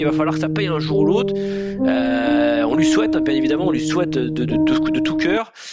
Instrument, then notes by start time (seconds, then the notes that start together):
tuba
0.00 D#3
0.88 G3
1.78 C4
2.23 D4
2.69 D#4
3.58 D#3
4.50 D#4